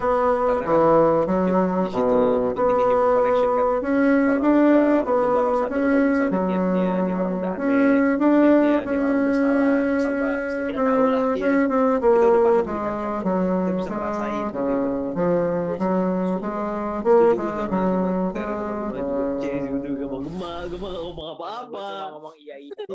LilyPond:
\new Staff \with { instrumentName = "bassoon" } { \time 4/4 \tempo 4 = 95 b4 e4 fis4 b,4 | b2 cis'4 d'4 | b4 cis'4 fis2 | cis'4 d'4 cis'2~ |
cis'4 c'4 cis'8 c'8 ais4 | gis4 fis4 gis4 cis4 | f4 fis4 gis4 ais8 gis8 | fis4 gis4 cis2 | }